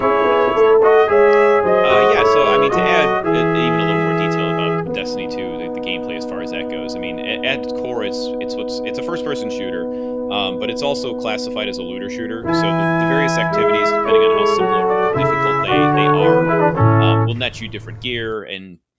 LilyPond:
<<
  \new Staff \with { instrumentName = "trumpet" } { \time 4/4 \tempo 4 = 111 cis''4. dis''8 e''4 dis''4 | cis''4 dis''4 e''2~ | e''4 fis''2.~ | fis''1~ |
fis''1~ | fis''2. gis''4~ | gis''4 e''4 cis''4. d''8 | e''4 d''8 cis''8 b'4 a'4 | }
  \new Staff \with { instrumentName = "horn" } { \time 4/4 gis'4 a'4 cis''4 c''4 | cis''8 b'8 a'4 b'2~ | b'1~ | b'1~ |
b'1~ | b'1~ | b'2 a'2~ | a'8 gis'8 fis'8 a'4 gis'8 e'4 | }
  \new Staff \with { instrumentName = "trombone" } { \time 4/4 e'4. fis'8 gis'4. fis'8 | e'4 fis'4 gis'2~ | gis'4 dis'2.~ | dis'1~ |
dis'1~ | dis'2. e'4~ | e'2. fis'4 | e'4 fis'4 b8 e'16 d'16 cis'4 | }
  \new Staff \with { instrumentName = "tuba" } { \time 4/4 cis'8 b8 a4 gis4 fis8 gis8 | a8 gis8 fis4 e2~ | e4 b2.~ | b1~ |
b1~ | b2. e4~ | e4 gis4 a8 gis8 fis4 | cis4 d4 e4 a,4 | }
>>